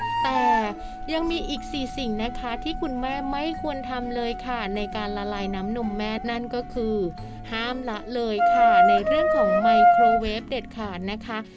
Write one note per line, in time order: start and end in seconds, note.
0.00 0.32 A#5
0.33 0.61 A5
0.61 8.35 F#5
8.36 8.99 F5
9.02 9.60 D#5
9.60 10.23 F5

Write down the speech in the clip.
แต่ ยังมีอีก 4 สิ่งนะคะที่คุณแม่ไม่ควรทำเลยค่ะ ในการละลายน้ำนมแม่นั่นก็คือ ห้ามละเลยค่ะ ในเรื่องของไมโครเวฟเด็ดขาดนะคะ